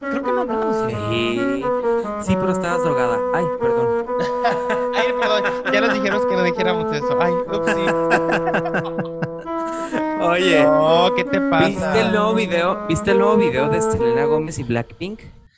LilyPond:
\new Staff \with { instrumentName = "bassoon" } { \time 4/4 \tempo 4 = 133 cis'8 b8 a4 gis4 cis'8 b8 | ais8 gis8 fis4 b2 | ais4 b2.~ | b8 c'4 b4 a4 b8~ |
b8 e2.~ e8~ | e4 e'4 dis'4 cis'4 | b4 cis'4 fis2 | gis4 ais4 a4 ais4 | }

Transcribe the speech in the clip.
Creo que no hablamos de. Sí, sí, pero estabas drogada. Ay, perdón. Ay, perdón, ya nos dijeron que no dijéramos eso. Ay, upsí. Oye, ¿qué te pasa? ¿viste el nuevo video? ¿Viste el nuevo video de Selena Gómez y Blackpink?